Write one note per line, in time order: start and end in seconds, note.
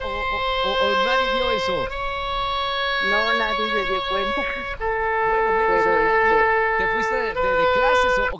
0.00 1.90 C5
1.90 4.75 C#5
4.80 7.35 A4
7.35 8.30 B4